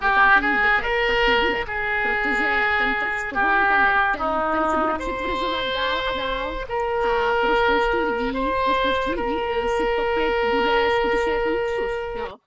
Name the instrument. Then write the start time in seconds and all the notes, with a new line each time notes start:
oboe
0.00 G4
0.41 G#4
0.82 A#4
1.67 G#4
3.33 G4
4.18 D#4
4.99 C5
6.69 A#4
8.33 C5
9.16 A#4